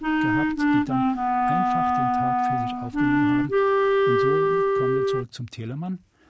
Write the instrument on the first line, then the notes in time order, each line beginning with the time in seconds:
clarinet
0.00 D#4
0.55 D4
0.85 C4
1.14 B3
2.91 D4
3.48 G4